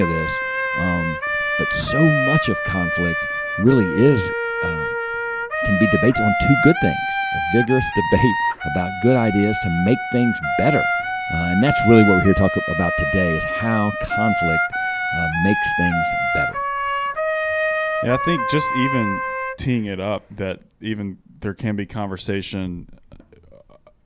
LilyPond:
\new Staff \with { instrumentName = "trumpet" } { \time 4/4 \tempo 4 = 98 c''2 d''4 dis''4 | d''2 ais'2~ | ais'4 dis''4 f''4 g''4~ | g''8 gis''8 ais''4 fis''2~ |
fis''4 f''4 fis''4 f''4 | dis''2. f''4 | fis''4 gis''4 f''4 cis''4 | dis''4. cis''8 c''2 | }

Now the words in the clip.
of this. Um, but so much of conflict really is uh, can be debates on two good things: a vigorous debate about good ideas to make things better. Uh, and that's really what we're here to talk about today: is how conflict uh, makes things better. Yeah, I think just even teeing it up that even there can be conversation uh,